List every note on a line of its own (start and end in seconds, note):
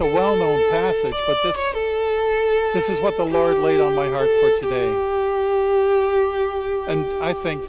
0.02 1.11 A4
1.11 1.55 D5
1.55 1.73 C#5
1.73 3.28 A4
3.30 4.18 G4
4.18 4.62 A4
4.62 7.68 G4